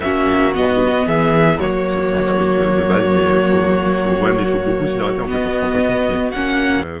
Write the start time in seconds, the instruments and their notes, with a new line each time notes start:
0.00 cello A#3, viola C#4, violin F#4 E5
0.54 viola B3, cello B3, violin D#5
1.06 cello E3, violin G#4 E5
1.59 cello F#3, viola A#3, violin F#4 C#5
5.26 viola B3, cello B3, violin D#5
6.31 cello A#3, viola C#4, violin F#5